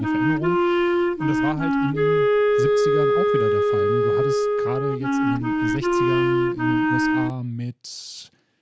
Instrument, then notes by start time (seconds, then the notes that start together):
clarinet
0.00 D#4
0.40 F4
1.16 D#4
1.55 C#4
1.93 G#4
4.99 C#4
5.40 D#4
5.80 F4
6.55 D#4